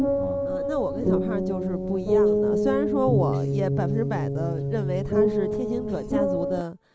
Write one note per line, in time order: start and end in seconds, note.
0.00 1.02 C#4
1.04 2.06 F#3
2.06 3.07 G#3
3.07 5.10 C#3
5.10 6.11 G#3
6.11 6.61 C#4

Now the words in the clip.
啊，嗯，那我跟小胖就是不一样的。虽然说我也百分之百的认为她是天行者家族的